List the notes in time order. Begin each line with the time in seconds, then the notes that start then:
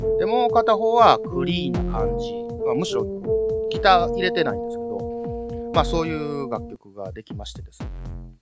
0.00 A3
1.31 F3
1.95 A#3
2.58 A3
2.89 G3
3.25 A3
3.87 A#3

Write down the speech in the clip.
でもう片方はクリーンな感じ。まあ、むしろギター入れてないんですけど、まあそういう楽曲ができましてですね。